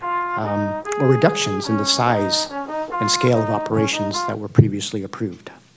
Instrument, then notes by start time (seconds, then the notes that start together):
trombone
0.01 F4
0.45 D#4
0.84 G#4
1.64 C#4
2.08 D#4
2.49 C#4
2.67 D#4
2.91 F4
3.32 D#4
3.72 C#4
3.92 D#4
4.13 F4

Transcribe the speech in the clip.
um, or reductions in the size and scale of operations that were previously approved.